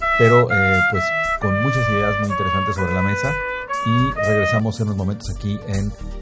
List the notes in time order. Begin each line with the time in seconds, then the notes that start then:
0.00 E5
0.49 F5
0.93 E5
1.41 D5
2.28 C#5
2.77 B4
3.67 C#5
4.15 D#5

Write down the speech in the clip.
pero eh, pues con muchas ideas muy interesantes sobre la mesa y regresamos en unos momentos aquí en